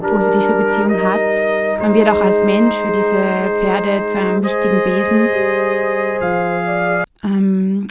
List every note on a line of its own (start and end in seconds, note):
0.00 1.77 G3
0.00 0.88 D4
0.00 1.79 A#4
0.00 0.88 A#4
0.88 4.42 D#4
0.88 1.77 D#5
1.78 5.31 G#3
1.78 4.42 G#4
1.78 4.42 C5
4.42 7.04 G#4
4.42 6.62 C5
4.42 6.19 D#5
5.31 6.19 G3
6.20 7.04 F3
6.20 7.04 F5
6.65 7.04 D5